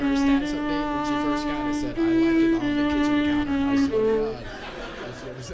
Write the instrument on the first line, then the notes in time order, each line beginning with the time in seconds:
viola
0.00 C#4
0.40 D4
1.96 E4
2.60 D4
3.46 C#4
3.90 A3